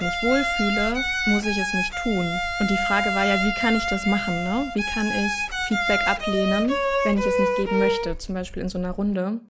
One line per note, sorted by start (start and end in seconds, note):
0.00 0.94 F5
0.94 1.41 F#5
1.43 1.90 G#5
1.92 4.77 F5
4.77 5.49 G#5
5.51 5.70 F#5
5.70 6.18 F5
6.20 6.68 D#5
6.68 7.16 C#5
7.17 7.65 B4
7.65 8.12 A#4